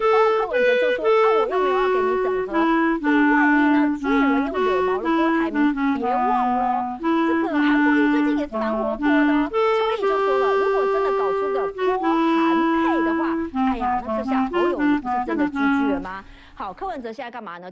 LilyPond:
\new Staff \with { instrumentName = "clarinet" } { \time 4/4 \tempo 4 = 120 a'4 b'4 a'4 fis'4~ | fis'4 e'4 d'2 | cis'4 fis'4 e'4 d'8 cis'8 | b2 e'4 d'4~ |
d'4 a4 d'4 a'4 | g'2.~ g'8 fis'8 | e'2. c'8 b8 | a8 c'8 f'8 d'8 b8 e'16 d'16 cis'4 | }